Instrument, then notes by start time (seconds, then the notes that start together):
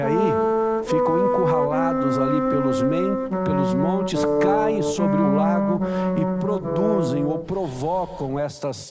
bassoon
0.00 A3
0.86 B3
1.68 C4
3.30 F#3
4.11 D3
4.96 G3
5.78 F#3
6.60 E3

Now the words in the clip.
aí ficam encurralados ali pelos, pelos montes, caem sobre o lago e produzem ou provocam estas